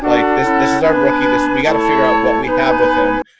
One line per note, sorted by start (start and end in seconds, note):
0.00 0.41 D4
0.00 0.41 F#4
0.00 0.82 A4
0.00 0.81 F#5
0.41 0.82 C#4
0.41 0.82 E4
0.81 1.63 B3
0.81 1.64 D4
0.81 1.63 B4
0.81 1.62 G#5
1.63 2.44 A3
1.63 2.43 E4
1.63 2.45 C#5
1.63 2.42 A5
2.42 3.22 B3
2.42 3.22 D#4
2.42 3.22 B4
2.42 3.22 G#5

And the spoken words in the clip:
Like this, this is our rookie. This we got to figure out what we have with him.